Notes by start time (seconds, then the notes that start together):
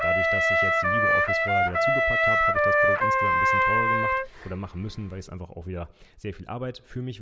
0.00 E5
0.83 D5
1.27 E5
1.48 F5
1.74 E5
2.54 D5
3.00 C5